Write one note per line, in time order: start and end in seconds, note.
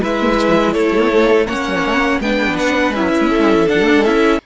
0.00 0.74 G#3
0.00 1.47 E4
0.00 0.73 B4
0.00 0.73 E5
0.73 1.48 A3
0.73 1.47 A4
0.73 1.46 C#5
1.47 2.20 A#3
1.47 2.21 C#4
1.47 2.20 C#5
1.47 2.20 F#5
2.20 2.93 B3
2.20 2.94 D4
2.20 3.29 B4
2.20 2.56 G5
2.56 2.93 F#5
2.93 3.66 C#4
2.93 3.66 E4
2.93 3.68 E5
3.29 4.39 A4
3.66 4.02 D4
3.66 4.04 D4
3.66 4.04 F#5
4.04 4.39 C#4
4.04 4.39 E4
4.04 4.39 E5